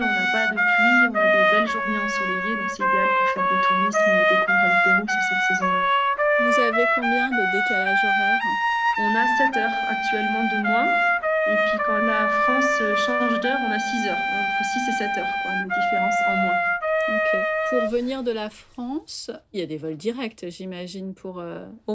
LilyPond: \new Staff \with { instrumentName = "trumpet" } { \time 4/4 \tempo 4 = 107 fis''4 f''4 dis''4 cis''4~ | cis''4 c''4 cis''4 dis''4 | f''4 fis''4 cis''4 d''4 | e''8 g''8 fis''4 g''4 ais''4 |
a''4 g''2 f''4 | dis''4 d''2. | g''1 | f''2 dis''2 | }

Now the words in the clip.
on n'a pas de pluie, on a des belles journées ensoleillées, donc c'est idéal pour faire du tourisme et découvrir le Pérou, c'est cette saison-là. Vous avez combien de décalage horaire On a 7 heures actuellement de moins. Et puis quand la France change d'heure, on a 6 heures, entre 6 et 7 heures quoi, de différence en moins. Ok. Pour venir de la France, il y a des vols directs, j'imagine, pour euh, au